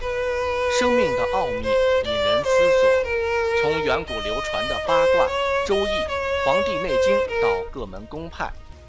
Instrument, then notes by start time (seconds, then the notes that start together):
violin
0.00 B4
1.63 C5
2.05 D5
2.44 C5
3.03 A#4
4.07 D#5
4.86 C5
5.27 C#5
5.71 D#5
6.08 C#5
6.87 C5
7.28 A#4